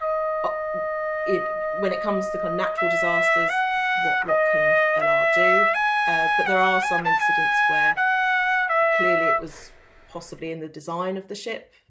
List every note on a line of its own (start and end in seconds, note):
0.00 2.77 D#5
2.77 3.49 E5
3.49 4.23 F#5
4.27 5.00 D#5
5.00 5.74 E5
5.74 6.46 G#5
6.46 6.82 F#5
6.82 7.01 G#5
7.04 7.20 A5
7.20 7.94 G#5
7.96 8.69 F#5
8.69 9.43 E5